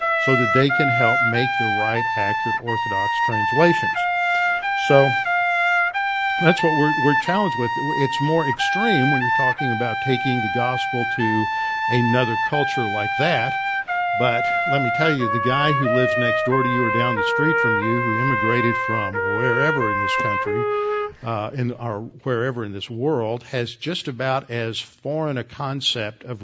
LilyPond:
\new Staff \with { instrumentName = "trumpet" } { \time 4/4 \tempo 4 = 91 e''4 f''4 g''4 a''4 | ais''4 a''4 f''4 g''4 | f''4 g''4 a''4 ais''4~ | ais''4 g''4 a''8 g''4.~ |
g''4 a''2 g''4~ | g''4 f''2 cis''4 | dis''4 c''4 ais'4 c''4~ | c''4 ais'4 c''4 gis'4 | }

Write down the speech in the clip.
so that they can help make the right, accurate, orthodox translations. So that's what we're, we're challenged with. It's more extreme when you're talking about taking the gospel to another culture like that. But let me tell you, the guy who lives next door to you or down the street from you, who immigrated from wherever in this country, uh, in or wherever in this world, has just about as foreign a concept of